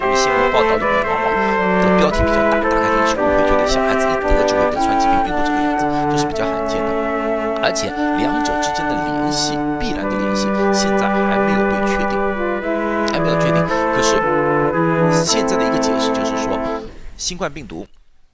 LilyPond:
<<
  \new Staff \with { instrumentName = "flute" } { \time 4/4 \tempo 4 = 114 e''2. d''4 | e''4 c''4 d''4 e''4 | d''4 g''4 fis''2 | e''2. fis''4~ |
fis''2. d''4~ | d''1 | e''4 d''4 c''4 b'4~ | b'4 a'2. | }
  \new Staff \with { instrumentName = "trumpet" } { \time 4/4 c''4. d''8 c''2 | b'4 a'4 g'2~ | g'4 a'2.~ | a'1~ |
a'2. b'4~ | b'1~ | b'4 gis'4 a'2 | gis'4 e'2. | }
  \new Staff \with { instrumentName = "saxophone" } { \time 4/4 g'4 a'8 b'8 a'2 | e'2 d'4 c'4 | d'4 e'4 d'2 | cis'2. d'4~ |
d'1 | g'2.~ g'8 f'8 | e'2. f'4 | e'8 d'8 c'2. | }
  \new Staff \with { instrumentName = "cello" } { \time 4/4 c'8 b8 a8 gis8 a8 g8 fis4 | gis4 a4 b4 c'4 | b4 cis'4 d'4 d4 | a2. d'4~ |
d'4 d2 g4~ | g1 | gis4 e4 a4 d4 | e4 a2. | }
>>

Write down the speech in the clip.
因为新闻报道里面有往往的标题比较大，大概引起误会，觉得小孩子一得就会得川崎病，并不这个样子，这是比较罕见的。而且两者之间的联系，必然的联系，现在还没有被确定，还没有确定。可是现在的一个解释就是说，新冠病毒。